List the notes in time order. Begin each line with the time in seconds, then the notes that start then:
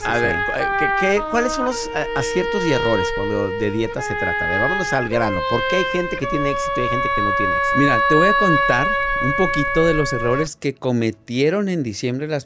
0.00 G#4
0.58 G4
1.14 D#4
1.70 A#4
3.97 G#4
5.10 C5
6.21 C#5